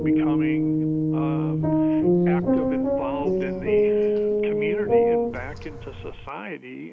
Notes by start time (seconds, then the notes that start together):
0.00 D#3
1.63 D#4
2.02 F3
2.45 C4
2.83 C#4
3.24 F#3
3.65 G#3
4.89 A#3